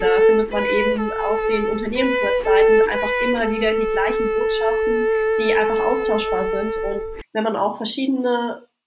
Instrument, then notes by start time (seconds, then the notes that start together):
viola
0.00 A4
0.51 B4
0.96 A4
1.94 B4
2.44 A4
2.90 B4
3.41 A4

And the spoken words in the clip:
Da findet man eben auf den Unternehmenswebseiten einfach immer wieder die gleichen Botschaften, die einfach austauschbar sind. Und wenn man auch verschiedene